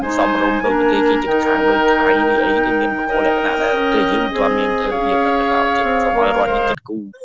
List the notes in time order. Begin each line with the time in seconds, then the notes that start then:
0.00 G#3 D#4 C5 G#5
0.62 A#3 D4 A#4
1.26 D#3 D#4 G5
3.07 D#4 A#4 D#5
3.72 C#4
4.30 C4 G#4 G#5
4.90 C#4 C#5 F5
5.83 C4
6.13 A#3 A#4
6.46 G#3 C5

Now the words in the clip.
សមរម្យដោយប្រទេសគេជិតខាងដោយថៃដូចអីគេមានបង្កលក្ខណៈដែរតែយើងមិនទាន់មានធ្វើរបៀបនឹងទៅឡើយចឹងសូមឲ្យរដ្ឋយើងគិតគូរ